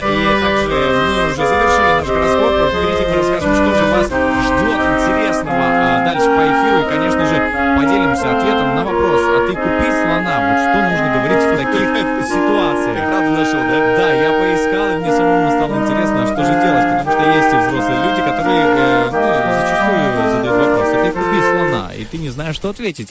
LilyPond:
<<
  \new Staff \with { instrumentName = "flute" } { \time 4/4 \tempo 4 = 88 d''4 dis''4 f''4 dis''8 d''8 | dis''4 d''4 c''4 dis''4 | f''4 g''4 dis''4 f''4~ | f''4 cis''4 dis''4 f''4 |
dis''4 gis''2 g''4~ | g''2 f''4 dis''4 | f''4 g''4 f''2 | dis''2 d''4 c''4 | }
  \new Staff \with { instrumentName = "oboe" } { \time 4/4 b'4 c''4 d''4 c''4~ | c''4 b'4 g'2 | gis'4 ais'4. gis'4 ais'8 | c''4 ais'4 gis'2~ |
gis'2 ais'2~ | ais'1 | gis'4 g'4 c''4 ais'8 f'8 | g'2 f'8 g'8 a'4 | }
  \new Staff \with { instrumentName = "clarinet" } { \time 4/4 g'2 gis'4 g'4 | gis'8 f'8 d'8 dis'16 f'16 dis'2 | c'4 cis'4 dis'4 cis'4 | c'4 f'4 dis'4 cis'4 |
c'8 cis'8 dis'4 f'4 dis'4~ | dis'2 d'4 dis'4 | d'4 dis'2 d'4 | ais4. c'8 d'8 dis'8 f'4 | }
  \new Staff \with { instrumentName = "bassoon" } { \time 4/4 g4 c'4 b4 c'4 | f4 g4 c4 c'4 | f4 ais4 c'4 cis'4 | a4 ais4 c'4 cis'4 |
gis8 ais8 c'4 d'4 dis'4 | dis2 ais4 g4 | f4 dis4 gis4 ais4 | dis8 f8 g8 a8 ais4 f4 | }
>>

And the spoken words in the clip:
И также мы уже завершили наш гороскоп. Впереди мы расскажем, что же вас ждет интересного а, дальше по эфиру. И, конечно же, поделимся ответом на вопрос, а ты купи слона. Вот что нужно говорить в таких Ты ситуациях. правда нашел, да? Да, я поискал, и мне самому стало интересно, а что же делать, потому что есть и взрослые люди, которые, э, ну, зачастую задают вопрос, а ты купи слона, и ты не знаешь, что ответить,